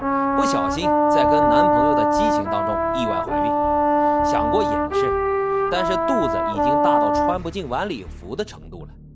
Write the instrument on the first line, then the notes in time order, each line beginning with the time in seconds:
trombone
0.00 C#4
0.80 D4
2.44 E4
3.28 D4
4.90 G4
5.74 E4
6.55 D4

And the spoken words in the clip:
不小心在跟男朋友的激情当中意外怀孕，想过掩饰，但是肚子已经大到穿不进晚礼服的程度了，